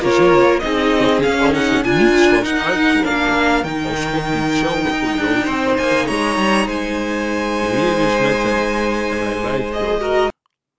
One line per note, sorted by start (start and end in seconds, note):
0.00 0.61 A#3
0.00 0.61 F4
0.00 0.61 A#4
0.00 0.59 C#5
0.59 1.24 C4
0.59 1.23 D#4
0.59 1.85 G#4
0.59 1.20 D#5
1.22 1.53 C#4
1.22 1.85 C#4
1.22 1.53 F5
1.53 1.83 D#4
1.53 1.83 F#5
1.83 2.43 D4
1.83 2.42 F4
1.83 5.44 A#4
1.83 2.44 G#5
2.42 3.03 D#4
2.42 3.04 D#4
2.42 3.05 F#5
3.03 3.63 A#3
3.03 3.64 D4
3.03 3.63 F5
3.63 4.84 D#3
3.63 9.72 D#4
3.63 5.76 G5
4.90 5.17 D#4
5.17 5.47 D4
5.44 5.78 C4
5.44 6.05 C5
5.77 6.08 A#3
5.77 6.06 G#5
6.06 6.37 G#3
6.06 6.66 C#5
6.06 6.67 A#5
6.37 6.66 G3
6.66 10.30 G#3
6.66 10.00 C5
6.66 9.71 G#5
9.72 10.01 G#4
9.72 10.30 D#5
10.00 10.30 F#4
10.00 10.30 A#4